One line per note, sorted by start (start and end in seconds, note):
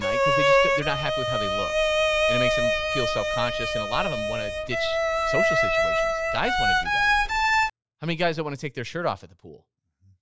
0.01 0.81 C#5
0.81 4.67 D#5
4.70 6.42 E5
6.42 6.85 F#5
6.85 7.28 G#5
7.29 7.70 A5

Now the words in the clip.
night because they just they're not happy with how they look, and it makes them feel self conscious. And a lot of them want to ditch social situations. Guys want to do that. How many guys don't want to take their shirt off at the pool?